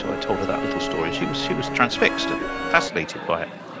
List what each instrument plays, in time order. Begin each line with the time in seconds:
0.00 cello C#4, flute G#4, violin E5
0.97 cello C#3
1.90 cello C#4 E4, flute C#5, violin G#5
2.41 cello A#3 C#4, violin F#5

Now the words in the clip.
So I told her that little story. She was, she was transfixed and fascinated by it,